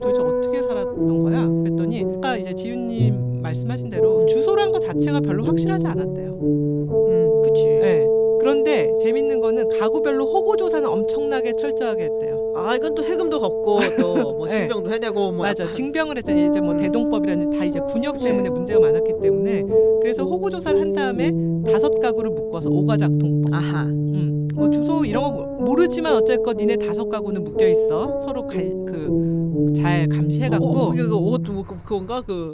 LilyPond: \new Staff \with { instrumentName = "tuba" } { \time 4/4 \tempo 4 = 61 b4 e4 fis4 b,4 | a4 d8 e8 fis8 d8 a4~ | a1~ | a1~ |
a8 d'4. cis'8 b8 a8 g8 | a8 fis8 g8 e8 a4 d4~ | d4 d'8 cis'8 b8 a8 gis4 | a8 cis'8 fis8 e8 d4 e4 | }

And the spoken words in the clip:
도대체 어떻게 살았던 거야? 그랬더니 아까 이제 지윤님 말씀하신 대로 음. 주소란 것 자체가 별로 확실하지 않았대요. 음, 그치. 예. 그런데 재밌는 거는 가구별로 호구 조사는 엄청나게 철저하게 했대요. 아 이건 또 세금도 걷고 또뭐 네. 징병도 해내고 뭐 맞아. 약간- 징병을 했잖아요. 이제 뭐 음. 대동법이라든지 다 이제 군역 그치. 때문에 문제가 많았기 때문에 그래서 호구 조사를 한 다음에 다섯 가구를 묶어서 오가작통법. 아하. 음. 뭐 주소 이런 거 모- 모르지만 어쨌건 니네 다섯 가구는 묶여 있어. 서로 그잘 감시해 갖고 어, 어, 그게 그 옷, 뭐, 그- 그건가? 그.